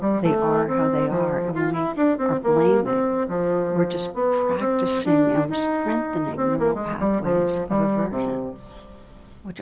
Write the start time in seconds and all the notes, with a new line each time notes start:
0.00 G3
0.23 A3
0.66 C4
1.09 F3
1.54 F4
1.73 E4
1.96 D4
2.18 C4
2.43 A#3
2.84 C4
3.28 F3
4.13 B3
4.60 C4
5.04 D4
5.49 D#4
6.36 C4
6.59 A#3
6.74 G#3
6.99 G3
7.23 F3
7.69 G3
8.10 C3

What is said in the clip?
they are how they are. And when we are blaming, we're just practicing and strengthening neural pathways of aversion, which